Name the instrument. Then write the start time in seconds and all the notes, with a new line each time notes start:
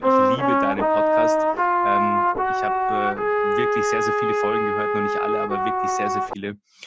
trombone
0.02 C4
0.38 C#4
0.80 D#4
1.56 F4
2.37 F#4
3.16 G#4
5.50 F#4